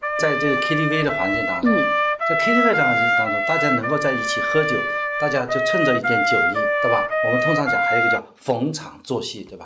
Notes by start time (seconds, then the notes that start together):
0.01 D5
1.08 E5
1.64 D5
2.19 E5
2.73 F5
3.26 E5
3.82 D5
5.48 D#5
6.03 F5
6.54 D5
7.09 D#5
7.65 F5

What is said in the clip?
在这个 KTV 的环境当中，在 KTV 当中当中，大家能够在一起喝酒。大家就趁着一点酒意，对吧？我们通常讲还有一个叫逢场作戏，对吧？